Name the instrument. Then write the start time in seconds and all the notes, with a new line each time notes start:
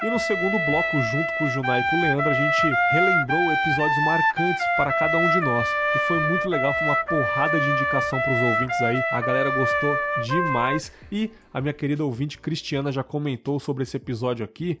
trumpet
0.00 E5
1.62 G5
2.17 E5
2.70 F5
3.28 G5
3.79 A5
4.36 G5
4.59 F5
4.88 E5
5.41 D5
6.51 E5
7.07 D5
8.12 E5
8.69 F5
8.93 E5
9.20 D5
10.29 C5